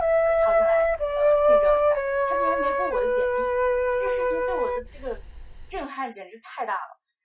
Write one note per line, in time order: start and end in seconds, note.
0.00 0.97 E5
0.99 1.94 D5
1.94 2.91 C#5
2.91 4.84 B4